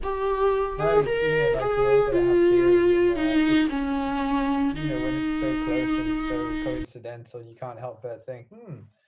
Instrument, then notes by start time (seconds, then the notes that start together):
viola
0.03 G4
0.78 G#4
1.06 A#4
1.60 G#4
2.11 F4
3.16 D#4
3.69 C#4
4.75 D#4